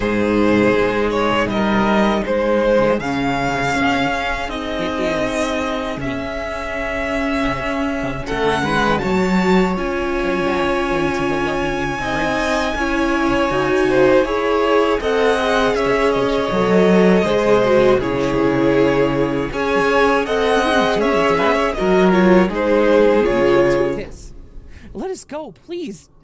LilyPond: <<
  \new Staff \with { instrumentName = "violin" } { \time 4/4 \tempo 4 = 80 c''4. cis''8 dis''4 c''4 | f''2 dis''2 | e''2. fis''4 | a''4 gis''2.~ |
gis''1 | fis''4 e''8 dis''2~ dis''8 | cis''2 gis''4 fis''4 | e''4 dis''8 cis''8 c''4 cis''4 | }
  \new Staff \with { instrumentName = "violin" } { \time 4/4 gis'2 ais'4 gis'4~ | gis'1~ | gis'2. a'8 b'8 | cis''1 |
dis''4 cis''4. c''8 cis''4 | dis''4 cis''2 c''4 | gis'2 cis''4 dis''4 | cis''8 b'16 cis''16 ais'4 gis'2 | }
  \new Staff \with { instrumentName = "viola" } { \time 4/4 dis'1 | cis'2 dis'2 | cis'1 | fis'4 f'2. |
dis'4 e'4 fis'4 gis'4 | a'8 gis'4. a'4 gis'8 fis'8 | e'2 gis'4 a'8 gis'8~ | gis'4 fis'8 f'8 dis'4 f'4 | }
  \new Staff \with { instrumentName = "cello" } { \time 4/4 gis,4 gis4 g4 gis4 | cis4 cis'4 c'2 | cis'2. a8 gis8 | fis4 cis'2. |
c'4 cis'4 dis'4 e'4 | c'4 cis'4 fis4 gis4 | cis2 cis'4 c'4 | cis'4 fis4 gis4 cis4 | }
>>